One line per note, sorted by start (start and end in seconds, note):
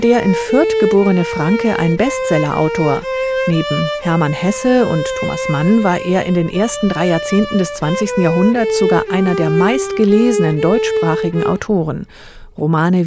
0.00 0.47 A#4
0.47 0.96 A4
0.96 1.97 A#4
1.98 2.48 C5
2.50 3.01 A#4
3.02 3.52 C5
3.52 4.00 D5
4.00 6.52 C5
6.53 7.79 D5
7.82 8.04 C5
8.04 8.54 B4
8.56 9.06 A4
9.06 10.07 G4
10.07 10.57 G#4
10.57 11.32 A4
11.33 11.58 G#4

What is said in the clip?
der in Fürth geborene Franke ein Bestsellerautor. Neben Hermann Hesse und Thomas Mann war er in den ersten drei Jahrzehnten des 20. Jahrhunderts sogar einer der meistgelesenen deutschsprachigen Autoren. Romane